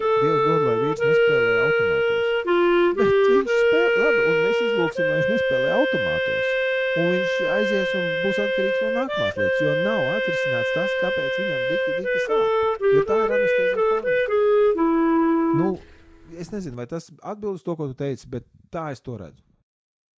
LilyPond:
\new Staff \with { instrumentName = "clarinet" } { \time 4/4 \tempo 4 = 122 a'2 ais'2~ | ais'4 f'4 g'4 ais'4~ | ais'2 c''2~ | c''1~ |
c''2~ c''8 d''8 c''4~ | c''1~ | c''8 b'8 a'4 g'8 a'8 b'4 | a'8 b'8 gis'4 e'2 | }